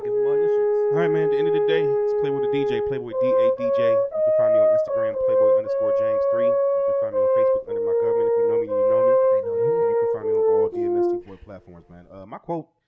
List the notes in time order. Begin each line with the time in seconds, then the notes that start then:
0.00 G#4
3.11 C5
3.56 C#5
4.11 D#5
4.87 C#5
5.13 C5
5.63 C#5
7.12 C5
7.67 A#4
8.67 C5
9.43 A#4
10.21 A4
10.72 F4